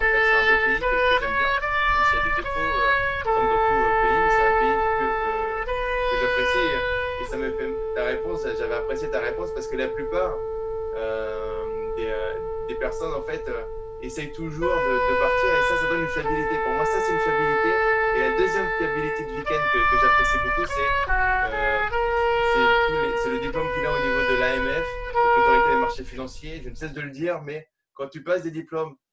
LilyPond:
\new Staff \with { instrumentName = "oboe" } { \time 4/4 \tempo 4 = 74 a'4 b'8 cis''8 d''4 cis''4 | a'2. b'4~ | b'4 a'2.~ | a'1~ |
a'2 b'2 | a'1 | d''4. cis''8 fis'8 gis'8 ais'4~ | ais'4 b'2 ais'4 | }